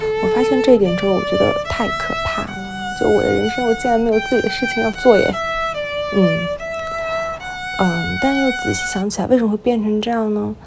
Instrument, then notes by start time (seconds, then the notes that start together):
violin
0.00 A4
0.85 D5
1.64 E5
2.47 F#5
4.11 G5
4.94 F#5
5.32 E5
5.73 D5
6.59 E5
7.39 F#5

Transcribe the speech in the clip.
我发现这一点之后，我觉得太可怕了。就我的人生，我竟然没有自己的事情要做耶。嗯，嗯，但又仔细想起来，为什么会变成这样呢？